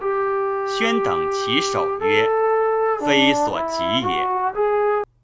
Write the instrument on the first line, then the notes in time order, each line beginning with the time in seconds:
trombone
0.00 G4
2.00 A4
3.00 D4
3.54 E4
4.03 F#4
4.54 G#4